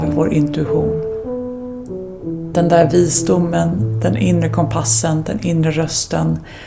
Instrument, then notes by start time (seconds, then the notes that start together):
tuba
0.00 D4
0.65 A3
1.24 B3
1.88 F#3
2.22 E3
2.52 D3
2.81 B2
3.14 E3
3.76 A2